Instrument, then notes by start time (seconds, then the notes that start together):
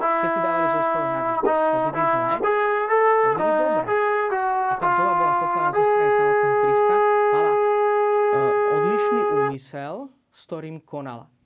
trombone
0.00 E4
1.45 D#4
1.93 E4
2.43 G#4
2.88 A4
3.38 D#4
3.86 G#4
4.30 F#4
4.82 F4
5.73 G#4